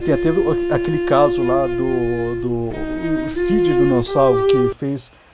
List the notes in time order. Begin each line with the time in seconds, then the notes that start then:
0.00 F4
2.72 D#4
3.36 F4
4.06 G4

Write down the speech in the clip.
tem até aquele caso lá do, do Cid do Não Salvo que fez